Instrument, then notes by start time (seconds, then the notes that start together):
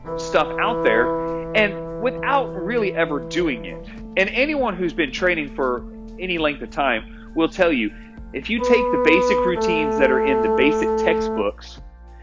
bassoon
0.04 E3
3.82 A3
8.57 B3
9.54 A3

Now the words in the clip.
stuff out there, and without really ever doing it. And anyone who's been training for any length of time will tell you if you take the basic routines that are in the basic textbooks